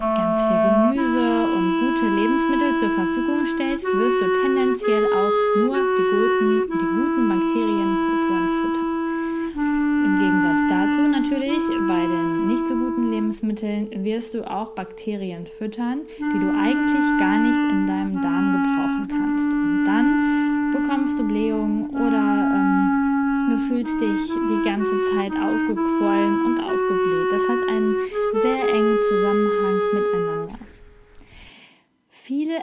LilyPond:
\new Staff \with { instrumentName = "clarinet" } { \time 4/4 \tempo 4 = 63 a4 e'2. | fis'4 gis'4 fis'4 e'4~ | e'2 d'2 | e'2 a'2~ |
a'4 d'2 cis'4 | d'2. cis'4~ | cis'4 dis'8 e'8 fis'8 dis'8 e'4 | fis'4. gis'16 a'16 gis'2 | }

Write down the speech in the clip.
ganz viel Gemüse und gute Lebensmittel zur Verfügung stellst, wirst du tendenziell auch nur die guten, die guten Bakterienkulturen füttern. Im Gegensatz dazu natürlich, bei den nicht so guten Lebensmitteln wirst du auch Bakterien füttern, die du eigentlich gar nicht in deinem Darm gebrauchen kannst. Und dann bekommst du Blähungen oder ähm, Du fühlst dich die ganze Zeit aufgequollen und aufgebläht. Das hat einen sehr engen Zusammenhang miteinander. Viele